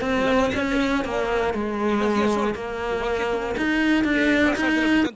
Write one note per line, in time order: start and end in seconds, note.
0.00 0.50 C4
0.54 1.04 C#4
1.04 1.53 A#3
1.53 2.54 G#3
2.54 3.55 A#3
3.56 4.04 D#4
4.04 4.54 D4
4.55 5.06 D#4